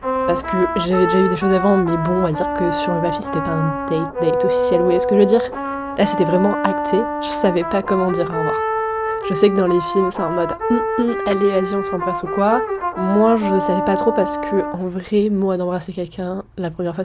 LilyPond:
\new Staff \with { instrumentName = "trombone" } { \time 4/4 \tempo 4 = 130 c'4 e'4 a'4 fis'4 | e'4 d'2 cis'4~ | cis'4 b2. | cis'4 d'2.~ |
d'8 e'8 f'8 g'8 a'2 | g'4 f'4 e'4 a'4 | g'2 f'8 g'8 a'8 g'16 f'16 | e'4 d'2. | }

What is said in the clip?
parce que j'avais déjà eu des choses avant, mais bon, on va dire que sur le papier, c'était pas un date date officiel. Vous voyez ce que je veux dire? Là, c'était vraiment acté. Je savais pas comment dire au revoir. Je sais que dans les films, c'est en mode hum, hum, allez, vas-y, on s'embrasse ou quoi. Moi, je savais pas trop parce que, en vrai, moi, d'embrasser quelqu'un, la première fois,